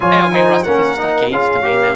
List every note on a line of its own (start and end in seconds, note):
0.00 0.66 F3
0.00 0.32 F4
0.00 0.32 C#5
0.00 0.63 G#5
0.32 0.65 D#4
0.32 0.65 C5
0.63 1.31 A#3
0.63 0.97 C#4
0.63 1.30 A#4
0.63 1.28 F#5
0.97 1.30 D#4
1.30 1.95 C#4
1.30 1.62 F4
1.30 1.63 G#4
1.30 1.95 F5
1.62 1.94 G4
1.62 1.95 A#4